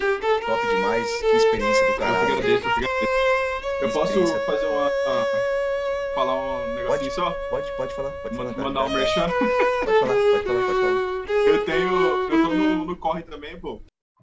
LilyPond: \new Staff \with { instrumentName = "violin" } { \time 4/4 \tempo 4 = 149 g'8 a'8 ais'2 a'4 | c''4 ais'4 gis'8 ais'8 c''4~ | c''4 cis''2.~ | cis''1~ |
cis''1~ | cis''2 dis''4 b'4~ | b'8 a'8 gis'4 fis'2 | gis'4 fis'4. e'8 dis'4 | }